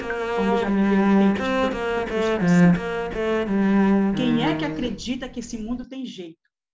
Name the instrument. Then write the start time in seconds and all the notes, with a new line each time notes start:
cello
0.00 A#3
0.66 G3
1.39 C4
1.71 A#3
2.09 A3
2.40 F3
2.76 A#3
3.13 A3
3.46 G3
4.13 D#3